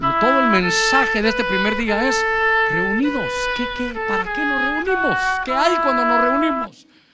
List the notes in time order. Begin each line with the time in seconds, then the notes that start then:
0.01 E4
0.61 A4
1.22 B4
1.86 A4
3.03 B4
3.94 A4
4.24 G#4
4.85 F#4
5.47 E4